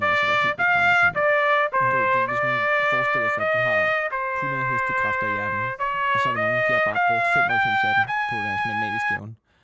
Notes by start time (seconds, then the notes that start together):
0.00 D5
0.58 F5
1.14 D5
1.72 C5
2.27 D5
3.39 D#5
4.11 C5
5.79 C#5
6.36 D#5
6.94 F5
7.49 G5
8.07 G#5